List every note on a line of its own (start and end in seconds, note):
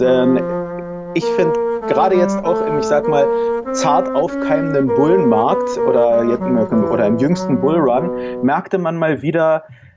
0.02 1.20 F3
1.20 1.80 A#3
1.80 2.10 A3
2.11 2.41 G3
2.43 3.02 A3
3.02 3.62 A#3
3.64 4.24 C4
4.26 4.86 C#4
4.86 5.45 A#3
5.45 5.76 B3
5.76 6.06 A#3
6.10 6.39 G#3
6.39 6.68 F#3
6.68 7.28 E3
7.28 7.89 F#3
7.89 8.48 B2